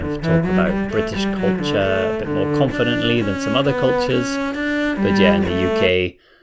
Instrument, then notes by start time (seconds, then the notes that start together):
cello
0.01 D3
0.22 E3
0.44 F#3
0.68 G3
0.90 A3
1.15 G3
1.37 F#3
1.59 D3
1.82 A3
2.24 D3
2.71 D4
3.20 C#4
3.65 B3
4.11 C#4
4.55 D4
4.97 G3
5.48 A3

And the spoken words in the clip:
of talk about British culture a bit more confidently than some other cultures. But yeah, in the UK,